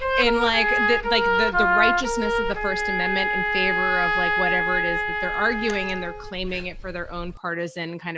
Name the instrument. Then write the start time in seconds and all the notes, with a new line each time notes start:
oboe
0.00 C5
0.24 A#4
0.52 G#4
1.03 A#4
1.52 F4
2.03 A#4
2.54 G#4